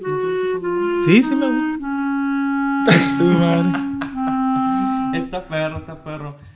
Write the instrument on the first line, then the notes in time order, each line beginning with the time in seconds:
clarinet
0.00 F#4
0.60 F4
1.19 D#4
1.78 C#4
4.11 C4